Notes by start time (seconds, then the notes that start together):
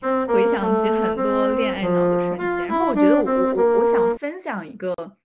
0.02 C4
0.27 A#3
0.60 A3
1.16 C4
1.81 F3
2.37 F4
2.68 E4
2.94 D4
3.25 C4
3.56 A#3